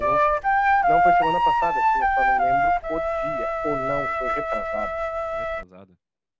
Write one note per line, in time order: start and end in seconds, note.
0.00 0.40 D5
0.43 0.82 G5
0.82 1.22 F5
1.22 1.62 A#5
1.62 2.01 A5
2.01 2.39 G5
2.39 2.79 F5
2.82 5.63 E5